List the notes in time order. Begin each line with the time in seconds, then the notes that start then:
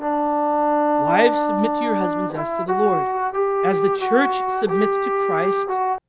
0.00 D4
2.36 E4
2.68 F#4
3.33 G4
4.00 F#4
4.68 G4
5.68 F#4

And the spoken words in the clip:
Wives, submit to your husbands as to the Lord. As the church submits to Christ,